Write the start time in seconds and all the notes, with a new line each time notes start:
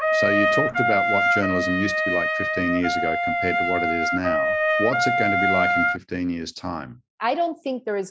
0.00 D#5
0.74 F5
1.41 D#5
2.82 F5
4.23 D#5
4.92 F5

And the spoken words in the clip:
So you talked about what journalism used to be like 15 years ago compared to what it is now. What's it going to be like in 15 years time I don't think there is